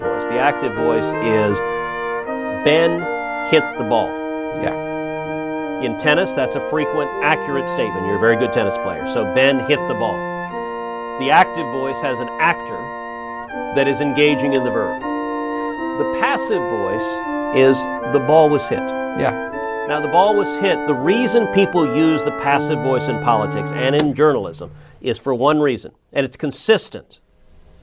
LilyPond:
<<
  \new Staff \with { instrumentName = "trumpet" } { \time 4/4 \tempo 4 = 80 ais'4. c''8 d''4 dis''4 | f''4 g''2.~ | g''4 a''2 g''4~ | g''4 a''4 ais''2~ |
ais''2 g''4 a''4 | ais''2 a''2 | g''2 a''8 g''8 fis''4 | g''4 e''4 fis''2 | }
  \new Staff \with { instrumentName = "horn" } { \time 4/4 f'4 g'8 a'8 ais'4. a'8 | ais'1 | c''4. ais'8 c''8 a'8 d''4 | c''2 d''2~ |
d''2. c''4 | ais'4 c''2 d''4~ | d''4 c''8 ais'8 a'2 | b'4 a'2. | }
  \new Staff \with { instrumentName = "trombone" } { \time 4/4 d'4 dis'4 f'4 dis'4 | d'4 dis'2.~ | dis'4 f'2. | e'4 f'2.~ |
f'2 d'4 dis'4 | f'4 c'4 f'2~ | f'4 e'2 d'4~ | d'4 cis'4 d'4 cis'4 | }
  \new Staff \with { instrumentName = "tuba" } { \time 4/4 ais4 dis4 ais4 c'4 | ais4 dis'4 dis4 dis'8 d'8 | c'8 ais8 a8 g8 f4 ais4 | c'4 f4 ais2~ |
ais2 b4 c'4 | d'4 e'4 f'8 e'8 d'8 c'8 | ais4 c'4 cis'4 d'4 | g4 a4 d2 | }
>>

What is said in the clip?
voice. The active voice is Ben hit the ball. Yeah. In tennis, that's a frequent, accurate statement. You're a very good tennis player. So Ben hit the ball. The active voice has an actor that is engaging in the verb. The passive voice is the ball was hit. Yeah. Now, the ball was hit. The reason people use the passive voice in politics and in journalism is for one reason, and it's consistent,